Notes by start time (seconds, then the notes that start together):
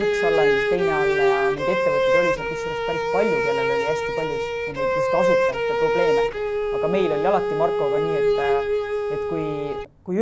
0.00 G#4
0.78 G4
1.58 C5
2.36 A#4
4.75 C5
5.52 A#4
6.32 G#4